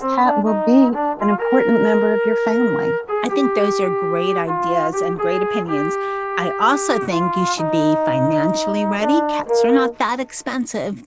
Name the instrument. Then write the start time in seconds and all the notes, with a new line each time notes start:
trombone
0.00 C4
0.23 D4
0.45 D#4
0.93 D4
1.20 F4
1.39 A#4
3.08 G#4
3.29 G4
4.46 F4
4.93 G4
5.18 G#4
5.68 G4
7.10 F4
7.57 D#4
9.00 D4
9.45 A#3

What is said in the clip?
cat will be an important member of your family. I think those are great ideas and great opinions. I also think you should be financially ready. Cats are not that expensive,